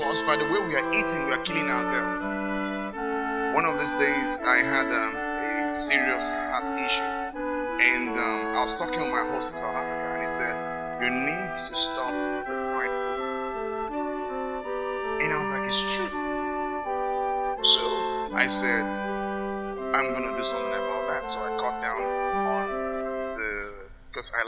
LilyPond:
<<
  \new Staff \with { instrumentName = "flute" } { \time 4/4 \tempo 4 = 82 c''2 d''4 e''4 | fis''4 g''4 e''4 fis''4 | e''4 fis''4 gis''4 fis''4~ | fis''4 e''2. |
g''2 a''2 | ais''2 a''4 g''4 | a''4 g''2 e''4~ | e''4 fis''4 g''4 e''4 | }
  \new Staff \with { instrumentName = "oboe" } { \time 4/4 a'4 g'4 a'4 b'4 | a'4 b'4 a'2 | gis'4 a'4 b'4 cis''4 | b'8 a'8 gis'2 g'4 |
b'4 e''2 d''4~ | d''1 | c''4 b'2 c''4~ | c''2 d''4. c''8 | }
  \new Staff \with { instrumentName = "clarinet" } { \time 4/4 e'2 d'2 | cis'4 d'4 e'4 d'4 | b4 cis'4 d'8 e'4. | dis'4 b2. |
e'8 fis'8 g'2 fis'4 | g'2 fis'4 g'4 | fis'4 d'4 g'2~ | g'4 a'4 g'2 | }
  \new Staff \with { instrumentName = "bassoon" } { \time 4/4 a4 e4 fis4 g4 | a4 b4 cis'4 d'4~ | d'4 cis'4 b4 a4 | b4 e2. |
e'8 d'8 c'8 b8 c'8 a8 d'8 c'8 | b8 a8 g4 d'4 b4 | a4 g2 c'4 | b4 a4 b8 g8 c'4 | }
>>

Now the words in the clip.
us, by the way we are eating, we are killing ourselves. One of these days, I had um, a serious heart issue, and um, I was talking with my host in South Africa, and he said, You need to stop the fried food. And I was like, It's true. So I said, I'm going to do something about that. So I cut down on the, because I